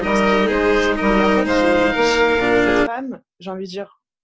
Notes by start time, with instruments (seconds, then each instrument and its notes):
0.00 bassoon G3, cello D#4, violin A#4, oboe D#5
0.47 bassoon G#3, violin G#4, oboe C5
0.96 bassoon G3, violin A#4, oboe D#5
1.45 bassoon G#3, violin C5, oboe F5
1.92 bassoon A#3, violin A#4
2.37 bassoon A#2, cello D4
2.65 violin G#4